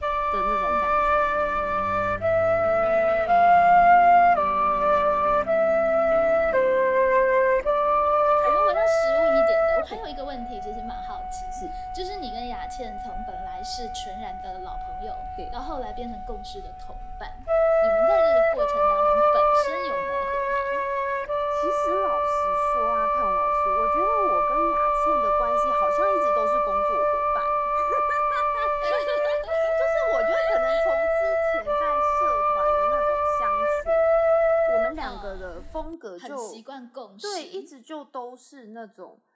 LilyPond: \new Staff \with { instrumentName = "flute" } { \time 4/4 \tempo 4 = 55 d''2 e''4 f''4 | d''4 e''4 c''4 d''4 | e''4 fis''2.~ | fis''1 |
e''4 d''4 cis''4. d''8~ | d''1~ | d''2. e''4~ | e''4 d''2 e''4 | }